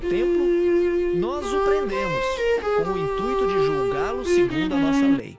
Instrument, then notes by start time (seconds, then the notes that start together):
viola
0.02 F4
1.41 G4
1.91 C5
2.37 A#4
2.61 G#4
2.85 G4
4.25 F4
4.49 D#4
4.70 C#4